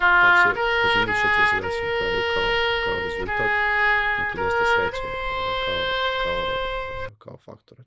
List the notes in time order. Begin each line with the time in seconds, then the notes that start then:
0.00 F4
0.55 A#4
1.07 G#4
1.62 A#4
3.26 G#4
4.37 A#4
4.92 C5